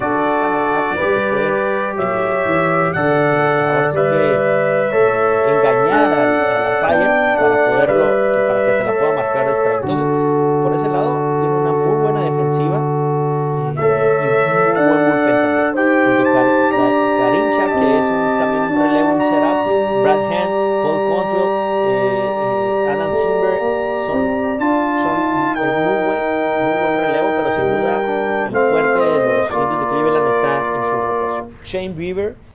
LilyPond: <<
  \new Staff \with { instrumentName = "trumpet" } { \time 4/4 \tempo 4 = 61 d''2 e''4 fis''4 | e''2 fis''4 g''8 fis''8 | e''2 d''2~ | d''2 e''4 fis''4 |
g''8 a''8 ais''4 a''4. ais''8~ | ais''1~ | ais''4 a''4 g''2~ | g''4 f''8 dis''8 d''2 | }
  \new Staff \with { instrumentName = "horn" } { \time 4/4 a'4 b'4 cis''4 d''4~ | d''4 cis''4 d''2~ | d''4 cis''4 a'2~ | a'2 cis''4 d''4 |
c''4 d''4 dis''4 d''4~ | d''1~ | d''2 ais'2~ | ais'4 c''4 ais'2 | }
  \new Staff \with { instrumentName = "trombone" } { \time 4/4 fis'4 g'2 a'4 | b'4 a'2 d'4 | b'4 a'4 fis'2~ | fis'2 a'2 |
g'2. fis'4 | g'1~ | g'4 f'4 dis'2~ | dis'8 d'8 c'4 f'2 | }
  \new Staff \with { instrumentName = "tuba" } { \time 4/4 d'4 g4 fis8 e8 d4 | g4 a4 d'8 cis'8 b8 a8 | g4 a4 d2~ | d2 a4 d'4 |
dis'4 d'4 c'4 d'4 | g2.~ g8 a8 | ais8 c'8 d'8 dis'2~ dis'8 | g4 a4 ais2 | }
>>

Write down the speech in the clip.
movimiento es tan rápido que pueden ahora sí que eh, engañar al, al, umpire para poderlo, que para que te la pueda marcar de strike. Entonces, por ese lado, tiene una muy buena defensiva eh, y un muy buen bullpen también. Junto a Carincha, que es un, también un relevo, un setup, Brad Hand, Paul Contrill, eh, Adam Simber, son, son es muy buen, muy buen relevo, pero sin duda el fuerte de los indios de Cleveland está en su rotación. Shane Bieber,